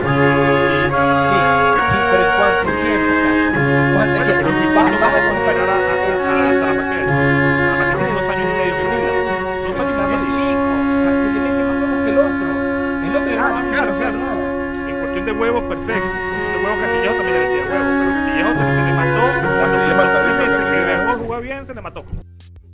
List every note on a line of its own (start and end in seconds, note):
0.00 0.91 C#3
0.00 0.88 F4
0.00 0.89 G#4
0.00 0.91 C#5
0.88 1.34 C#4
0.88 1.76 G#4
0.88 2.65 C#5
0.88 1.76 F5
1.34 1.78 C4
1.76 2.66 A#3
1.76 2.64 A#4
1.76 2.64 F#5
2.64 3.54 G#3
2.64 3.53 D#4
2.64 3.53 C5
2.64 4.42 G#5
3.54 4.42 C#3
3.54 4.43 F4
3.54 18.98 C#5
4.43 4.90 F#3
4.43 4.87 D#4
4.43 6.18 A#5
4.89 5.33 G#3
4.89 5.31 F4
5.31 5.76 A#3
5.31 7.08 F#4
5.76 6.17 B3
6.17 7.06 C#4
6.17 7.95 G#5
7.06 7.94 C#3
7.06 7.95 F4
7.95 8.40 F#3
7.95 9.72 F#4
7.95 9.72 A#5
8.40 8.84 G#3
8.86 9.27 A#3
9.27 9.71 F#3
9.72 15.91 C#4
9.72 15.89 F4
9.72 15.89 G#5
15.89 16.35 F#3
15.89 18.10 F#4
15.89 17.66 A#5
16.36 16.80 G#3
16.81 17.22 A#3
17.22 17.66 B3
17.67 18.55 C#4
17.67 19.20 G#5
18.11 18.55 D#4
18.55 19.42 C#3
18.55 19.43 F4
18.98 19.42 B4
19.20 21.19 F#5
19.42 21.19 F#3
19.42 21.22 C#4
19.42 21.20 A#4